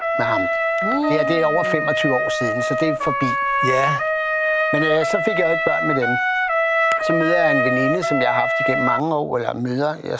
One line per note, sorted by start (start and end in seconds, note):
0.00 1.00 E5
1.02 2.99 D#5
2.99 3.98 C#5
3.98 4.98 D#5
5.00 6.00 E5
6.01 6.49 F#5
6.49 6.99 E5
6.99 7.99 D#5
8.01 9.00 E5